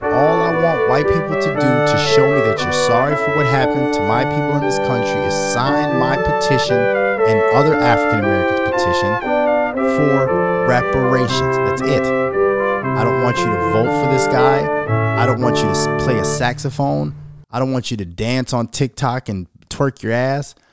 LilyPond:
<<
  \new Staff \with { instrumentName = "trumpet" } { \time 4/4 \tempo 4 = 117 d''2~ d''8 e''8 fis''4 | e''4 d''4 e''4 fis''4~ | fis''4 g''2 a''4~ | a''4 g''8 f''8 e''4 f''4 |
g''4 a''4 g''8 f''8 e''4 | d''2 c''4 e''4 | d''4 c''2 f''4 | e''8 d''8 e''4 d''2 | }
  \new Staff \with { instrumentName = "horn" } { \time 4/4 a'4 b'4. cis''8 d''4 | cis''4 b'4 a'2~ | a'4 b'2 d''4~ | d''2 cis''4 d''4 |
c''2 d''4 c''4~ | c''4 b'4 g'4 c''4 | b'4 g'4 a'2~ | a'4. g'8 fis'2 | }
  \new Staff \with { instrumentName = "trombone" } { \time 4/4 fis'2 g'4 a'4~ | a'8 g'8 fis'4 e'4 d'4~ | d'2. fis'8 g'8 | a'4 b'4 a'2 |
g'4 f'4 d'4 g'4 | a'4 g'8 f'8 e'4 g'4~ | g'8 f'8 e'4 f'4 d'4~ | d'4 cis'4 a2 | }
  \new Staff \with { instrumentName = "tuba" } { \time 4/4 d'8 cis'8 b8 a8 g4 d4 | a4 b4 cis'4 d'4 | d4 g2 d8 e8 | fis4 g4 a4 d'4 |
e'4 f'4 b4 c'4 | f4 g4 c4 c'4 | g4 c4 f8 e8 d8 g8 | a4 a,4 d2 | }
>>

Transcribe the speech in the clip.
All I want white people to do to show me that you're sorry for what happened to my people in this country is sign my petition and other African Americans' petition for reparations. That's it. I don't want you to vote for this guy. I don't want you to play a saxophone. I don't want you to dance on TikTok and twerk your ass.